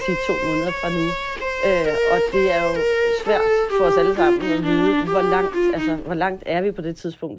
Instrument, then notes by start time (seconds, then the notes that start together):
viola
0.00 C5
0.67 C#5
1.40 C5
1.85 A#4
2.32 C5
2.75 A#4
3.25 A4
3.69 G4
4.16 F4
4.41 D#4
4.62 D4
5.06 G4
5.53 F4
5.76 D#4